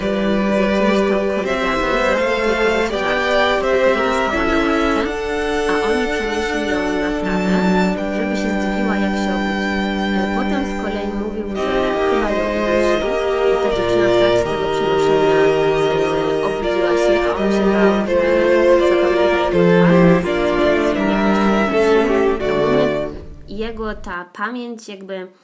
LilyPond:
<<
  \new Staff \with { instrumentName = "violin" } { \time 4/4 \tempo 4 = 83 d''2 e''4 f''4 | g''4 e''2 fis''4~ | fis''2 a''4 g''4~ | g''1 |
dis''2. d''4 | dis''2. d''4 | dis''4 c''4 d''4 c''4 | d''4 e''2 d''4 | }
  \new Staff \with { instrumentName = "violin" } { \time 4/4 b'2 c''2 | d''4 c''8 ais'8 a'2~ | a'2. b'4~ | b'1 |
g'4 c''4 ais'2~ | ais'1~ | ais'4 c''4. ais'8 a'8 g'8 | f'4 ais'4 a'8 g'8 fis'4 | }
  \new Staff \with { instrumentName = "viola" } { \time 4/4 g'2. a'4 | g'2 e'4 d'4~ | d'1~ | d'1 |
dis'4. f'8 g'4 f'4 | g'2. f'4 | g'4 f'2~ f'8 e'8 | d'2 cis'4 a4 | }
  \new Staff \with { instrumentName = "cello" } { \time 4/4 g2 c'8 b8 a4 | b4 c'4 cis'4 d'4~ | d'2 fis4 g4~ | g1 |
c'8 ais8 gis4 ais4 ais,4 | dis2. ais4 | g4 a4 ais4 f4 | ais8 a8 g4 a4 d4 | }
>>